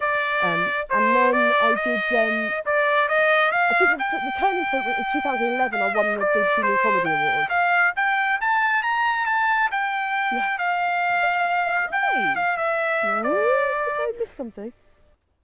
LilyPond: \new Staff \with { instrumentName = "trumpet" } { \time 4/4 \tempo 4 = 136 d''2 c''4 d''4 | dis''2 d''4 dis''4 | f''4 g''2.~ | g''4 f''8 dis''8 d''4 c''4 |
g''4 f''4 g''4 a''4 | ais''4 a''4 g''2 | f''2. g''4 | f''8 e''4. d''2 | }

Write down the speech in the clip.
Um, and then I did. Um, I think the, the turning point was in 2011. I won the BBC New Comedy Award. Yeah. Did you hear that noise? No, did I miss something?